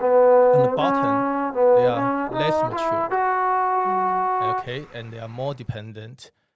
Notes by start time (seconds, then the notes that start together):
0.00 B3
0.77 C#4
1.53 B3
1.92 C#4
2.31 D#4
2.71 E4
3.10 F#4